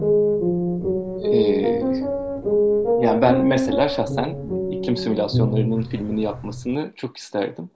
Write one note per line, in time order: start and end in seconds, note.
0.00 0.40 G#3
0.40 0.81 F3
0.83 1.22 F#3
1.22 1.62 G#3
1.62 1.81 A#3
1.81 2.01 C4
2.01 2.42 C#4
2.44 2.84 G#3
2.84 3.25 A#3
3.27 3.69 C4
3.69 4.08 C#4
4.08 4.49 C#3
4.49 5.31 F#3
5.32 5.73 B2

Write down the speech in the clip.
Ee, yani ben mesela şahsen iklim simülasyonlarının filmini yapmasını çok isterdim.